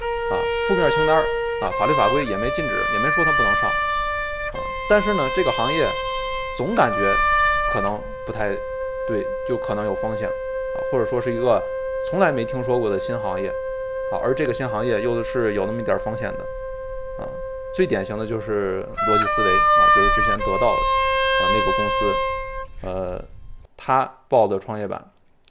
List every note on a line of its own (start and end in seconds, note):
0.00 1.70 A#4
1.70 2.25 C5
2.25 4.51 D5
4.54 6.80 C5
6.80 7.90 D5
7.90 18.94 C5
18.97 19.25 E5
19.25 20.38 D5
20.38 22.65 C5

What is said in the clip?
啊，负面清单啊，法律法规也没禁止，也没说它不能上，啊，但是呢，这个行业总感觉可能不太对，就可能有风险啊，或者说是一个从来没听说过的新行业，啊，而这个新行业又是有那么一点风险的，啊，最典型的就是逻辑思维啊，就是之前得到啊那个公司，呃，他报的创业板，